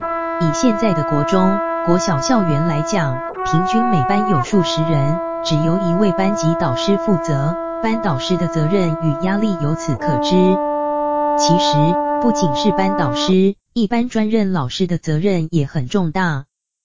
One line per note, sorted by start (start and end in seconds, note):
0.00 3.33 E4
3.34 4.45 F#4
4.45 9.99 E4
9.99 13.32 D4